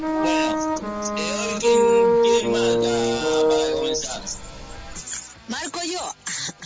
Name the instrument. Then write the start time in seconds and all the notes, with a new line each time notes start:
bassoon
0.00 D#4
0.81 G#3
1.61 A#3
2.41 A#2
3.19 D#3